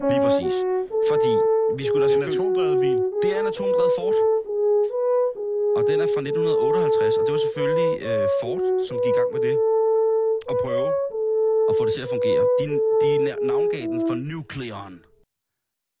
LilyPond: \new Staff \with { instrumentName = "horn" } { \time 4/4 \tempo 4 = 135 cis'4 fis'4 a'2 | gis'4 fis'2 gis'8 a'8 | b'4 a'4 gis'4 b'4 | gis'2 a'2~ |
a'4 b'4 cis''4 fis'4 | b'4 a'2~ a'8 b'8 | cis''4 a'2 b'4~ | b'8 a'4. gis'4 e'4 | }